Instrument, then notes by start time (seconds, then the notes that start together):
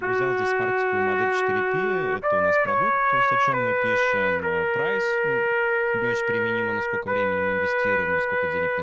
trumpet
0.01 F#4
2.22 D5
2.66 C#5
3.53 B4
4.42 A#4
7.06 B4